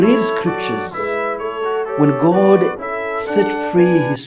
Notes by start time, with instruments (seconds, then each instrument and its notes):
0.00 tuba A3, trombone E4, horn A4, trumpet C#5
0.44 tuba F#3, trombone F#4, trumpet D5
0.92 tuba G#3, trombone E4, horn B4, trumpet E5
1.38 tuba A3, horn A4, trumpet C#5
1.64 trombone F#4
1.85 trombone G4, trumpet A4, horn C#5
2.29 tuba B3, trombone F#4, horn B4, trumpet D5
2.77 tuba C#4, trombone E4, horn A4, trumpet E5
3.26 trombone D4, tuba D4, trumpet F#5
3.73 tuba B3, horn B4, trumpet G#5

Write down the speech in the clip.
read scriptures, when God set free his